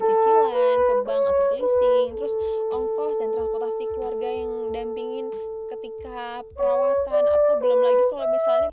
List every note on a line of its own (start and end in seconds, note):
0.00 0.52 A4
0.52 1.04 B4
1.05 1.58 C#5
1.59 2.10 B4
2.10 6.56 A4
6.56 7.08 C#5
7.11 7.61 D5
7.61 8.13 B4
8.18 8.70 E5